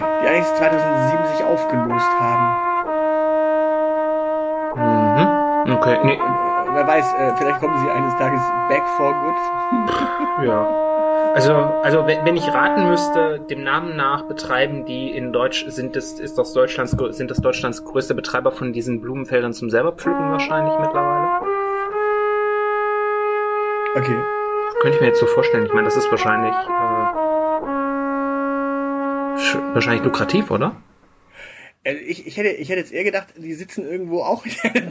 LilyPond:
\new Staff \with { instrumentName = "trombone" } { \time 4/4 \tempo 4 = 63 dis'2 f'4 dis'4~ | dis'4 d'4 dis'8 f'8 fis'4 | f'2. dis'4~ | dis'4 d'4 dis'2~ |
dis'1~ | dis'4 cis'8 dis'8 f'8 g'8 gis'4~ | gis'2 ais'4 gis'8 fis'8 | f'8 dis'8 cis'2. | }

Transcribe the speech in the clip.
die eigentlich 2007 sich aufgelöst haben. Mhm. Okay. Nee. Und, und, und wer weiß, äh, vielleicht kommen sie eines Tages back for good. ja. Also, also wenn ich raten müsste, dem Namen nach betreiben die in Deutsch sind es ist das Deutschlands sind das Deutschlands größte Betreiber von diesen Blumenfeldern zum selber pflücken wahrscheinlich mittlerweile. Okay. Könnte ich mir jetzt so vorstellen. Ich meine, das ist wahrscheinlich äh, sch- wahrscheinlich lukrativ, oder? Äh, Ich, ich, hätte, ich hätte jetzt eher gedacht, die sitzen irgendwo auch in einem